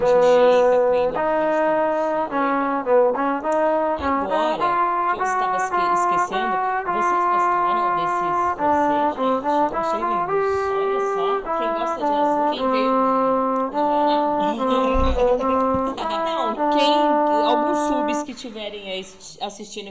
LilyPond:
\new Staff \with { instrumentName = "trombone" } { \time 4/4 \tempo 4 = 105 b2 dis'2 | cis'4 b8 cis'8 dis'4 cis'8 dis'8 | f'4 fis'4 f'4 fis'4 | f'2. d'4 |
c'8 d'8 e'8 f'8 g'2 | e'4 d'4 c'2 | d'4. c'4 b8 c'4 | e'4 d'2. | }